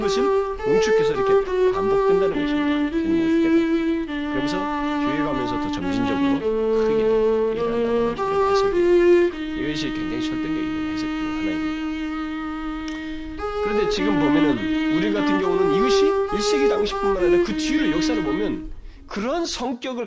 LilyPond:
\new Staff \with { instrumentName = "viola" } { \time 4/4 \tempo 4 = 103 g'4 a'4 g'8 fis'8 g'4 | d'4 e'2 d'4~ | d'2 cis'4 a4~ | a4 ais4 g'4 f'4 |
dis'1~ | dis'2. gis'4 | d'4 dis'4 d'8 g'4. | gis'4 g'8 f'8 dis'2 | }